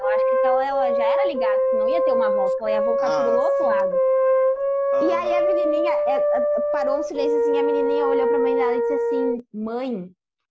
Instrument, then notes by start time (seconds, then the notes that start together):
horn
0.00 C5
0.68 C#5
1.34 C5
2.62 C#5
3.91 C5
4.55 C#5
5.23 D5
7.14 A#4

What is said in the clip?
Eu acho que ela, ela já era ligada que não ia ter uma volta, ela ia voltar ah, pelo outro lado. Uhum. E aí a menininha é, é, parou um silêncio assim, a menininha olhou pra mãe dela e disse assim, mãe,